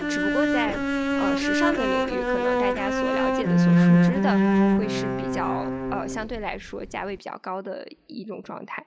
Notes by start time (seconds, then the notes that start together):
0.00 D4
0.74 C#4
1.41 D4
1.75 C4
2.08 B3
2.77 C4
3.44 F3
4.12 G3
4.80 C3